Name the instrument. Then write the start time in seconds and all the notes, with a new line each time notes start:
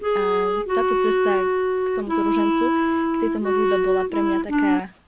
clarinet
0.00 G#4
0.66 F#4
2.07 E4
3.41 F#4
4.09 E4
4.48 D4